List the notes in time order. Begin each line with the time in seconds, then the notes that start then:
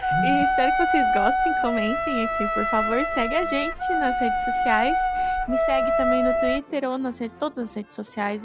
0.00 F#5
1.64 E5
3.78 F#5
5.47 E5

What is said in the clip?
E espero que vocês gostem, comentem aqui, por favor. Segue a gente nas redes sociais. Me segue também no Twitter ou nas redes, todas as redes sociais.